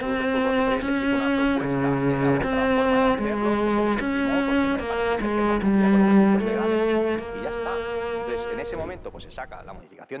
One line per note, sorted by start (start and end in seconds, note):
0.00 0.80 C4
0.81 1.60 C#4
1.60 2.40 C#3
2.43 3.18 C4
3.18 3.98 G#3
4.00 4.79 C#4
4.79 5.19 A#3
5.20 5.60 G#3
5.62 6.39 G3
6.39 7.19 A3
7.19 8.79 A#3